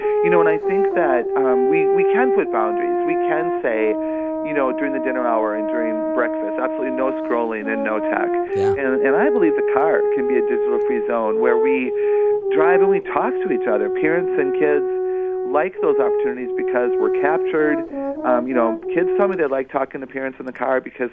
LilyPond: \new Staff \with { instrumentName = "horn" } { \time 4/4 \tempo 4 = 99 gis'4 g'8 f'8 g'2 | f'2 dis'2~ | dis'1~ | dis'8 cis'8 dis'8 f'8 g'8 gis'4.~ |
gis'2~ gis'8 a'4 gis'8~ | gis'8 g'4 fis'2~ fis'8~ | fis'2 gis'4 fis'4~ | fis'4 e'8 cis'8 dis'8 e'8 fis'4 | }